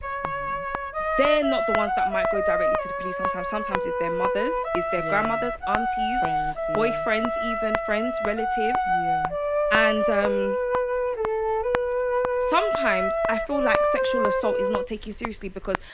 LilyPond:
\new Staff \with { instrumentName = "flute" } { \time 4/4 \tempo 4 = 129 cis''2 dis''4 e''4 | fis''8 e''8 dis''4 cis''2 | b'2 e''2 | fis''2 e''2~ |
e''2 fis''2 | d''2 b'2 | a'4 b'2 e''4~ | e''4 d''4 c''4 b'4 | }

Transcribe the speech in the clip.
Mhm. They're not the ones that might go directly to the police sometimes. Sometimes it's their mothers, it's their Yeah. grandmothers, aunties, Friends. yeah. boyfriends, even friends, relatives. Yeah. And um sometimes I feel like sexual assault is not taken seriously because